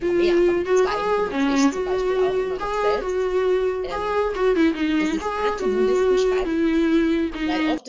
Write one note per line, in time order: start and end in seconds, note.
0.02 0.65 F4
0.65 0.87 F#4
0.87 1.30 G#4
1.30 1.71 C#4
1.71 2.58 F#4
2.59 3.01 G#4
3.01 3.87 F#4
3.90 4.34 G#4
4.35 4.55 F#4
4.55 4.73 E4
4.73 5.17 D#4
5.20 5.59 G#4
5.59 6.44 F#4
6.44 7.30 E4
7.34 7.77 D#4